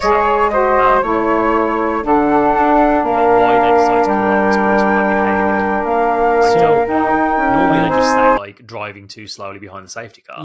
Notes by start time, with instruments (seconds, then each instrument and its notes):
0.00 bassoon G#3, saxophone G#4, flute C#5 D#5
0.25 flute C#5
0.48 saxophone F#4, flute C5 D#5
1.00 bassoon A3, saxophone E4, flute C#5
2.01 bassoon D3, saxophone D4, flute A4 F#5
2.54 bassoon D4
3.03 bassoon A#3, flute A#4 F5
4.05 bassoon G3, flute G5
5.84 bassoon A#3, flute F5
6.86 bassoon D#4, saxophone D#4, flute G5
7.37 bassoon C#4
7.88 bassoon C4, flute C5 G#5